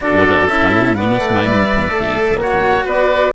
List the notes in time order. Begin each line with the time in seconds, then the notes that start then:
0.01 D4 F#4 A4 D5
0.47 C#4 E4 E5
0.94 B3 B4 D5 F#5
1.19 A3
1.43 G3 E5
1.89 A3 A4
2.35 A#3 F#4 F#5
2.41 C#5
2.85 B3 B4 D5